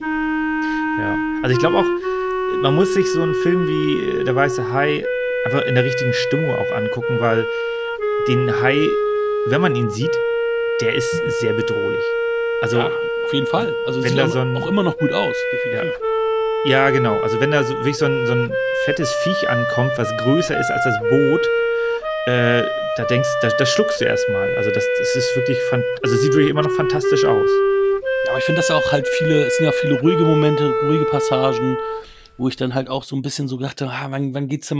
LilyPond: \new Staff \with { instrumentName = "clarinet" } { \time 4/4 \tempo 4 = 60 dis'4. f'8 fis'2~ | fis'4 b'2 ais'4 | gis'2 ais'2~ | ais'2. b'4 |
a'2 ais'8 c''8 d''4 | dis''8 f''8 ais'4 dis''4 d''4 | b'2 g'8 fis'8 g'4 | c''4 b'4 a'2 | }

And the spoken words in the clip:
Ja, also ich glaube auch, man muss sich so einen Film wie äh, Der Weiße Hai einfach in der richtigen Stimmung auch angucken, weil den Hai, wenn man ihn sieht, der ist sehr bedrohlich. Also ja, auf jeden Fall. Also wenn sieht da so ein, auch immer noch gut aus, definitiv. Ja, ja genau. Also wenn da so, wirklich so ein, so ein fettes Viech ankommt, was größer ist als das Boot, äh, da denkst, da, da schluckst du erstmal. Also das, das ist wirklich, also sieht wirklich immer noch fantastisch aus. Ja, aber ich finde das auch halt viele, es sind ja viele ruhige Momente, ruhige Passagen wo ich dann halt auch so ein bisschen so dachte, ah, wann, wann geht's denn